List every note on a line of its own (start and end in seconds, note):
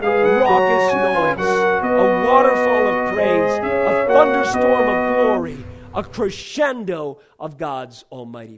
0.00 0.45 G#3
0.00 0.48 G#4
0.00 0.45 B4
0.00 0.24 F5
0.24 0.45 F#5
0.45 0.92 F#3
0.45 1.13 F#4
0.45 1.13 C#5
0.45 0.89 A#5
0.89 1.36 C#4
0.89 1.34 G#5
1.13 1.35 F4
1.13 1.36 B4
1.36 1.81 F#3
1.36 3.15 F#4
1.36 1.83 A#4
1.36 1.82 F#5
1.81 3.17 B3
1.81 3.17 B4
1.81 3.62 D#5
3.15 3.62 G#3
3.15 4.05 G#4
3.15 3.61 C5
3.61 4.06 C#4
3.61 4.51 C#5
3.61 4.08 E5
4.06 4.51 A#3
4.06 5.43 F#4
4.06 4.53 F#5
4.51 5.43 B3
4.51 5.42 B4
4.51 5.43 D#5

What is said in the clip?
raucous noise, a waterfall of praise, a thunderstorm of glory, a crescendo of God's almighty